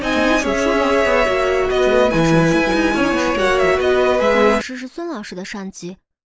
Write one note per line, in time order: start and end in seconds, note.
0.00 0.42 C4
0.00 0.42 D#4
0.00 0.41 D#5
0.00 0.45 G#5
0.41 1.05 C#4
0.41 1.25 G#4
0.41 1.67 C#5
0.41 1.69 E5
1.05 1.26 B3
1.25 1.69 A#3
1.25 2.09 F#4
1.69 2.12 B3
1.69 2.95 B4
1.69 2.10 D#5
2.10 2.52 E3
2.10 3.35 E4
2.10 3.36 G#5
2.52 2.73 E4
2.73 2.93 D#4
2.93 3.14 C#4
2.93 3.76 C#5
3.14 3.35 B3
3.35 3.78 A#3
3.35 4.18 F#4
3.35 3.58 F#5
3.58 3.79 E5
3.76 4.20 B3
3.76 4.60 B4
3.76 4.20 D#5
4.18 4.61 G#3
4.18 4.60 G#4
4.18 4.61 E5